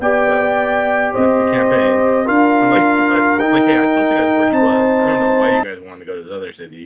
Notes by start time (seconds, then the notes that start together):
0.00 B3 G4 D5 G5
1.13 C4 C5 D#5
2.24 D4 F4 A#4 F5
3.39 D#4 G5
4.51 C4 C5 A5